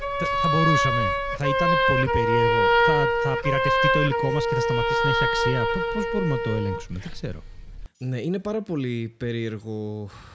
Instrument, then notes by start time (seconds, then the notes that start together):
oboe
0.00 C#5
1.42 C5
2.06 A#4
3.43 C5
4.10 A#4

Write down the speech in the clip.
Θα, θα μπορούσαμε. Θα ήταν πολύ περίεργο. Θα, θα πειρατευτεί το υλικό μας και θα σταματήσει να έχει αξία. Π- Πώς μπορούμε να το ελέγξουμε. Δεν ξέρω. Ναι, είναι πάρα πολύ περίεργο